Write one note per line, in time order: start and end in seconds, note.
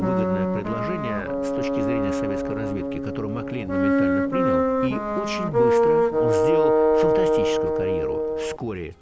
0.00 0.61 F#3
0.63 1.22 G#3
1.22 3.67 C#3
3.67 4.28 C#4
4.31 4.89 C4
4.89 5.50 G#3
5.52 6.10 A#3
6.10 8.55 D#3